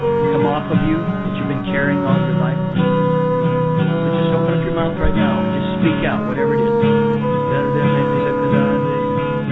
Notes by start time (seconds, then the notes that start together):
0.00 A#3
0.52 G#3
1.65 F#3
2.76 B3
3.85 E3
4.94 F#3
6.07 G#3
6.35 A#3
7.20 B3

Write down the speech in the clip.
come off of you that you've been carrying all your life. So just open up your mouth right now and just speak out, whatever it is.